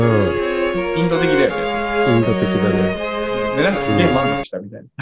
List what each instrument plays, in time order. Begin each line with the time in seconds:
0.00 cello C#4, viola F4, violin G#4 C#5
0.39 cello C4
0.74 cello A#3, violin A#4
1.10 viola F#4, violin C5 F#5
1.48 cello G#3, viola G#4, violin C#5 F5
2.21 cello F#3, viola A#4, violin D#5
2.93 cello G#3, viola G#4, violin C5
3.71 cello C#3, violin C#5 F5